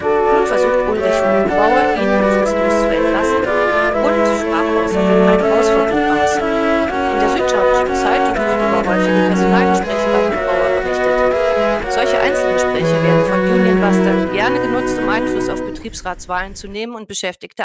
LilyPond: <<
  \new Staff \with { instrumentName = "flute" } { \time 4/4 \tempo 4 = 122 d''2 e''4 fis''4 | d''4 e''4 c''4 d''4 | e''4 cis''4 d''4 e''4 | fis''4 e''4 fis''4 dis''4 |
fis''4 e''4 dis''8 gis''8 fis''4 | e''2 dis''4 e''4 | fis''8 e''8 dis''4 cis''2~ | cis''8 b'2.~ b'8 | }
  \new Staff \with { instrumentName = "horn" } { \time 4/4 a'4 b'4 cis''4 d''8 c''8 | b'2~ b'8 a'8 gis'8 a'8 | b'4 a'2.~ | a'2 fis'2~ |
fis'4 b'8 ais'8 b'4 ais'4 | b'4 cis''4 b'2 | cis''4. b'2~ b'8 | ais'4 fis'2. | }
  \new Staff \with { instrumentName = "cello" } { \time 4/4 fis'2 g'4 a'4 | g'8 fis'8 e'2 f'4 | e'2 a4 cis'4 | d'4 e'4 cis'4 b4 |
cis'4 b8 cis'8 dis'4 cis'4 | gis'4 fis'2 gis'4 | fis'2 gis'4 fis'4 | e'4 dis'2. | }
  \new Staff \with { instrumentName = "cello" } { \time 4/4 d'8 cis'8 b4 a8 g8 d'4 | g4 gis4 a8 c'8 b8 a8 | gis4 a4 fis4 a4 | d'4 cis'4 ais4 b4 |
ais4 gis4 fis2 | gis4 ais4 b4 ais8 gis8 | ais4 b4 e4 fis4~ | fis4 b,2. | }
>>